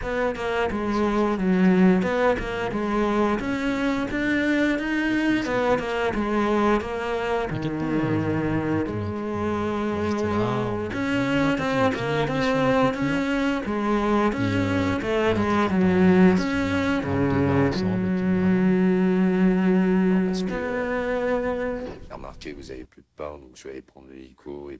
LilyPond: \new Staff \with { instrumentName = "cello" } { \time 4/4 \tempo 4 = 88 b8 ais8 gis4 fis4 b8 ais8 | gis4 cis'4 d'4 dis'4 | b8 ais8 gis4 ais4 dis4~ | dis4 gis2. |
cis'4 c'8 ais8 c'4 cis'4 | gis4 cis'4 a8 gis8 fis4 | cis'4 cis4 fis2~ | fis2 b2 | }